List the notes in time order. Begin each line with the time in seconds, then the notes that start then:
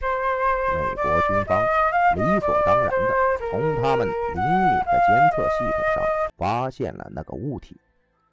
0.01 C5
0.96 D5
1.46 D#5
1.91 F5
2.16 D#5
2.41 D5
2.90 C5
3.40 A#4
4.35 F#5
4.86 F5
5.31 D#5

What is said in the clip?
美国军方理所当然的从他们灵敏的监测系统上发现了那个物体。